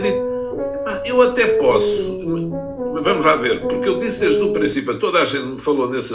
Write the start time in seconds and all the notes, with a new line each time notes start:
0.00 B3
0.57 C#4
1.11 B3
1.39 A3
1.68 G#3
1.95 F#3
2.22 E3
2.50 C#4
2.77 B3
3.04 A#3
3.62 B3
4.18 G#3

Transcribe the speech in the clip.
dito. Epá, eu até posso, vamos lá ver, porque eu disse desde o princípio, toda a gente me falou nesse